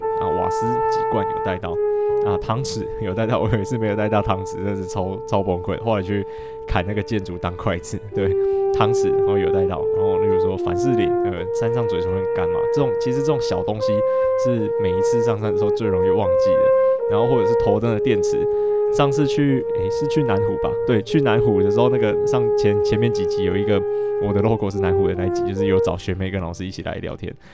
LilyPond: \new Staff \with { instrumentName = "horn" } { \time 4/4 \tempo 4 = 74 a'2 gis'4 a'4~ | a'1~ | a'2 g'2 | a'4 f'4 ais'2~ |
ais'4 c''4 ais'4 gis'8 ais'8 | c''4 ais'4 gis'2 | ais'2 gis'2~ | gis'2~ gis'8 g'8 f'8 ais'8 | }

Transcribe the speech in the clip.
啊，瓦斯几罐有带到，啊，汤匙 有带到。我有一次没有带到汤匙，真是超超崩溃。后来去砍那个建筑当筷子，对，汤匙然后有带到。然后例如说凡士林，呃，山上嘴唇很干嘛，这种其实这种小东西是每一次上山的时候最容易忘记的。然后或者是头灯的电池。上次去，诶、是去南湖吧？对，去南湖的时候，那个上前前面几集有一个 我的 logo 是南湖的那一集，就是有找学妹跟老师一起来聊天。